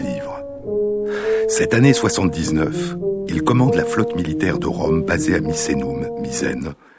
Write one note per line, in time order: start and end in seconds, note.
0.00 0.60 C#4
0.65 1.21 G#3
1.21 1.81 A3
1.82 2.42 A#3
2.42 2.72 D#3
2.72 3.00 F3
3.00 3.30 G3
3.30 3.60 D#3
3.64 4.23 A#3
4.23 4.51 D#3
4.51 4.81 F3
4.83 5.13 G3
5.15 5.44 D#3
5.44 6.59 A#3